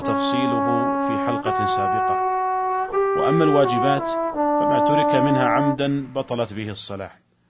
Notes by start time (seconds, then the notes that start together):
0.00 C#4
1.44 F#4
2.92 G4
3.63 F#4
3.98 E4
4.34 D4